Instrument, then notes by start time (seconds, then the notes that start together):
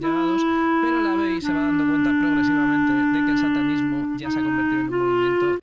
clarinet
0.00 E4
1.41 D4
4.21 D#4
4.88 F4